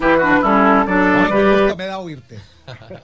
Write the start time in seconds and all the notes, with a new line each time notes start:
0.00 E3 E4 G4 B4
0.17 D4 F#4
0.41 G3 C#4 E4 A4
0.86 F#3 D4 A4 D5
1.29 G3 G4 B4